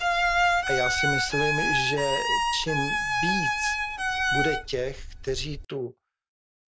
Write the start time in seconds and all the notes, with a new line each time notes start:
0.00 F5
0.62 F#5
1.31 G#5
1.96 A#5
2.67 G#5
3.97 F#5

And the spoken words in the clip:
A já si myslím, že čím víc bude těch, kteří tu